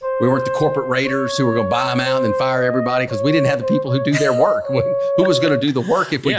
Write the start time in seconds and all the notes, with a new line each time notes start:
0.01 C5
1.03 C#5
2.04 C5
2.55 D#5
3.08 C#5
3.60 C5
3.85 C#5
4.11 D#5
4.62 C#5